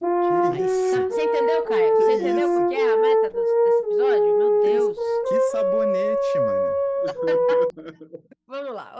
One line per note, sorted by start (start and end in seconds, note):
0.01 0.55 F4
0.55 1.10 F#4
1.10 1.65 A#4
1.65 2.19 A4
2.19 2.74 F4
2.74 3.29 A4
3.33 3.83 A#4
3.83 4.93 G#4
4.96 5.24 A#4
5.24 5.49 C5
5.49 7.14 C#5
7.15 7.70 B4